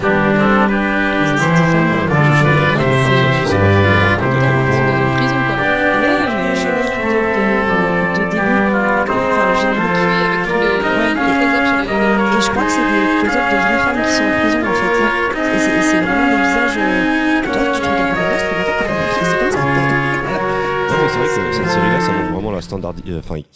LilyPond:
<<
  \new Staff \with { instrumentName = "trumpet" } { \time 4/4 \tempo 4 = 86 g'8 a'8 b'4 c''4 d''4 | e''4 d''4 c''2 | d''4 e''2 d''4~ | d''4 c''2 d''8 dis''8 |
f''4 dis''8 cis''8 c''4 f''4 | dis''4 cis''4 dis''4 f''4 | gis''4 fis''8 f''8 dis''2 | cis''2 c''2 | }
  \new Staff \with { instrumentName = "oboe" } { \time 4/4 d'4 g'2 a'8 b'8 | c''4 b'4 g'2~ | g'2 a'2 | g'8 f'8 dis'4 a'4 ais'4 |
gis'4 ais'4 gis'2~ | gis'4 ais'4 gis'2~ | gis'4 cis''4.~ cis''16 ais'16 c''4 | gis'4 ais'2 a'4 | }
  \new Staff \with { instrumentName = "cello" } { \time 4/4 b8 c'8 d'4 e'4 f'4 | g'4. f'8 e'2 | d'4 c'2. | b4 c'4 f'4. dis'8 |
cis'4 ais4 dis'4 cis'4 | dis'4 f'4 dis'4 cis'4 | dis'4 cis'4 ais'4 gis'8 fis'8 | f'4 fis'2 f'8 dis'8 | }
  \new Staff \with { instrumentName = "double bass" } { \time 4/4 g2 e4 d4 | c4 g,4 c2 | b4 c'8 b8 a8 g8 f4 | g4 gis4 f4 ais8 c'8 |
cis'4 g4 gis4 cis'4 | c'4 ais4 c'4 cis'4 | c'4 ais8 gis8 fis4 gis4 | cis4 fis4 dis4 f4 | }
>>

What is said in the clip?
Enfin, C'est c'est des femmes ouais, normales. je suis d'accord. Ça aussi, ça m'a fait me rendre En compte à quel sont dans point. une prison quoi. Et même Ouais, le, mais- le générique de, de, de début, euh, enfin le générique. Oui, avec tous les, Ouais. les Et- close-up sur les, les têtes. Et je crois que c'est des close-up de vraies femmes qui sont en prison en fait. Ouais. Et c'est vraiment des visages. euh, bah, toi, tu te regardes dans la glace le matin, t'es pas maquillée, c'est comme ça que t'es. Non, mais c'est vrai que cette série-là, ça montre vraiment la standardi- euh, enfin,